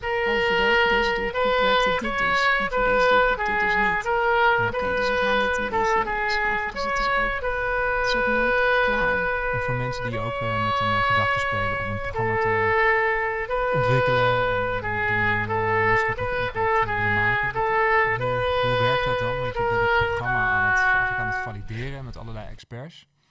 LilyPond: \new Staff \with { instrumentName = "oboe" } { \time 4/4 \tempo 4 = 89 ais'2 b'4 cis''4 | b'4 gis'4 ais'4 b'4~ | b'8 a'8 gis'4 cis''4 b'4~ | b'2. cis''4~ |
cis''2 a'2 | b'2 gis'4 a'4 | b'8 a'8 gis'4 a'4 b'4~ | b'4 ais'4 fis'2 | }